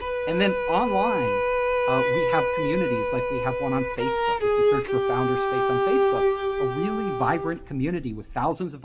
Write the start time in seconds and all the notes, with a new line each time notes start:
0.00 B4
3.97 A#4
4.40 G#4
4.87 G4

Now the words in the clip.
And then online, uh, we have communities like we have one on Facebook. If you search for Founder Space on Facebook, a really vibrant community with thousands of